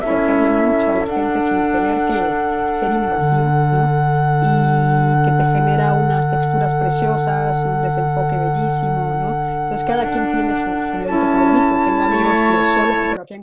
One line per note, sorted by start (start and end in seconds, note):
0.00 1.07 C#4
0.00 1.05 E4
0.00 12.10 A4
0.00 1.05 E5
1.05 11.05 D4
1.05 3.17 D4
1.05 11.06 F#5
3.17 10.01 D3
10.02 11.07 D4
11.06 12.10 C#4
11.06 13.17 E4
11.06 13.16 A5
12.10 13.15 A3
12.10 13.15 C#5